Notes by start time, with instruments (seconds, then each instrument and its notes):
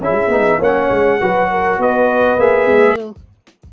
0.00 tuba C#4, trombone E4, horn G#4, trumpet E5
0.28 tuba B3, trombone D#4
0.58 tuba A#3, trombone C#4, horn C#5, trumpet F#5
0.90 tuba G#3
1.20 tuba F#3, trombone F#4, horn B4
1.50 horn A#4
1.77 tuba B3, horn B4, trumpet D#5
2.37 tuba A#3, trombone G#4, trumpet E5
2.67 tuba G#3